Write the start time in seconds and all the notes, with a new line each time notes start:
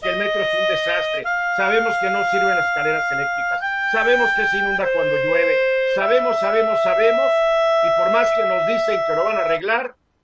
0.02 D#5
1.23 F5
3.60 G5
4.82 C5
5.99 E5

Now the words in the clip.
que el metro es un desastre, sabemos que no sirven las escaleras eléctricas, sabemos que se inunda cuando llueve, sabemos, sabemos, sabemos, y por más que nos dicen que lo van a arreglar,